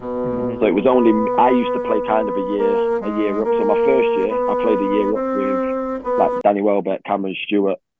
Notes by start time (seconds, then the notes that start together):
0.00 B2
0.86 B3
2.58 A#3
3.00 G#3
3.43 A#3
4.28 B3
5.14 C4
6.03 B3